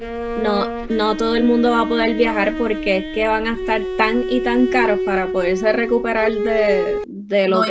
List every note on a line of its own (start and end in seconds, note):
0.00 0.88 A#3
0.89 3.53 D#4
3.54 6.16 F#4
6.16 7.04 G#4